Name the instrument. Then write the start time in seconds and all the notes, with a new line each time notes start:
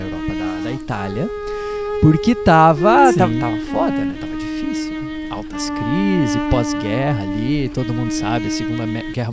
viola
0.00 D#4
0.94 G#4
2.76 F4
3.19 D#4
3.67 C#4
4.15 D#4
5.51 D4
7.76 D#4